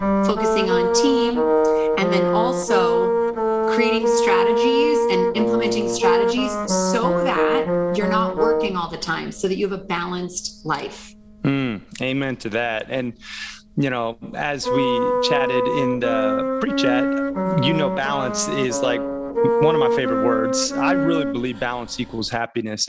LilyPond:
\new Staff \with { instrumentName = "bassoon" } { \time 4/4 \tempo 4 = 90 g8 a8 ais4 dis4 f4 | ais4 a4 ais2 | ais,4 ais8 gis8 fis8 f8 dis8 f8 | fis8 dis8 gis2.~ |
gis1~ | gis2 b2 | c'4 cis'4 fis4 gis4 | cis4 ais4 c'4 cis'4 | }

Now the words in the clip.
focusing on team, and then also creating strategies and implementing strategies so that you're not working all the time, so that you have a balanced life. Mm, amen to that. And you know, as we chatted in the pre chat, you know, balance is like one of my favorite words. I really believe balance equals happiness.